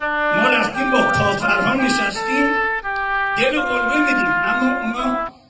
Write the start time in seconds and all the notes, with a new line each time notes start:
0.00 D4
0.73 G4
1.41 F4
1.77 G4
2.14 A4
2.82 G4
3.55 F4
4.96 E4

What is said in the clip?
ما رفتیم با کافرها نشستیم دل و قلبه میدیم. اما اونا